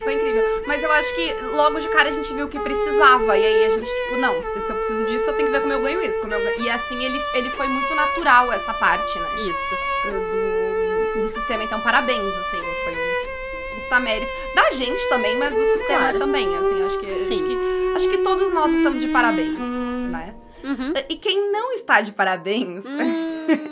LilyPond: \new Staff \with { instrumentName = "viola" } { \time 4/4 \tempo 4 = 95 a'4 b'4 a'2 | gis'4 a'4 b'4 a'4~ | a'2 ais'8 d''4. | cis''4 d''2 cis''4 |
a'2 d''2 | c''8 b'8 c''2~ c''8 b'8~ | b'8 a'8 b'8 g'4. fis'4~ | fis'4. e'8 dis'4 b4 | }